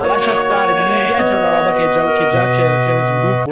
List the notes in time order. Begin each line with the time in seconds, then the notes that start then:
0.00 A#3 F#4 C#5
1.17 B3 D#5
1.73 B4
2.05 A#4
2.32 B2 B4